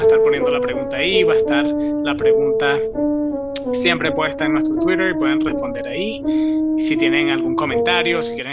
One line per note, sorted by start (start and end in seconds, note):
0.00 0.36 A3
0.39 0.72 B3
0.72 1.09 C#4
1.11 1.45 A3
1.45 2.18 D4
2.20 2.93 A3
2.94 3.30 D4
3.30 3.64 C#4
3.64 4.01 B3
4.04 4.39 C#4
4.39 4.75 D#4
4.76 5.11 E4
5.11 5.47 D#4
5.49 6.22 C#4
6.23 6.95 D#4
6.95 7.68 E4
7.71 8.40 A#3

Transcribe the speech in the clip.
a estar poniendo la pregunta ahí, va a estar la pregunta siempre puesta en nuestro Twitter y pueden responder ahí. Si tienen algún comentario, si quieren